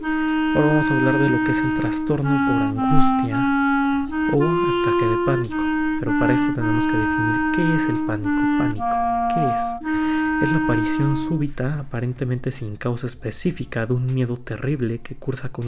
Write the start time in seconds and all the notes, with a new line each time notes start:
0.00 D#4
2.19 C#4
2.73 C4
3.28 C#4
4.08 D#4
4.37 F4
5.46 D#4
6.03 D4
6.57 D#4
8.20 D4
8.75 A#3
9.80 D#4